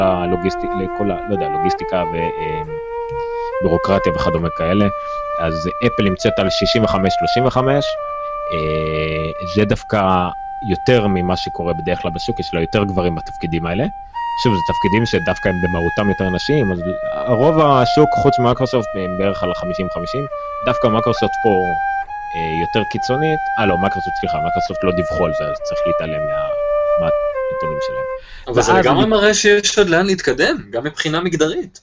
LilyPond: \new Staff \with { instrumentName = "flute" } { \time 4/4 \tempo 4 = 68 f'4. g'8 a'4 ais'4 | c''4 d''2 e''4 | f''8 dis''8 d''2 g''4~ | g''1 |
ais''4 gis''2 dis''4 | f''4 dis''2 d''4 | g''4 gis''4 g''4. f''8 | dis''4 d''8 dis''8 d''4 c''4 | }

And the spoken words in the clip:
הלוגיסטיקה, לא יודע, לוגיסטיקה ו... אה, בירוקרטיה וכדומה כאלה, אז אפל נמצאת על 65-35, אה, זה דווקא יותר ממה שקורה בדרך כלל בשוק, יש לה יותר גברים בתפקידים האלה. שוב, זה תפקידים שדווקא הם במהותם יותר נשים, אז רוב השוק, חוץ ממייקרוסופט, הם בערך על ה-50-50, דווקא מייקרוסופט פה אה, יותר קיצונית, אה לא, מייקרוסופט, סליחה, מייקרוסופט לא דיווחו על זה, אז צריך להתעלם מה... מהנתונים שלהם. אבל זה לגמרי אני- מראה שיש עוד לאן להתקדם, גם מבחינה מגדרית.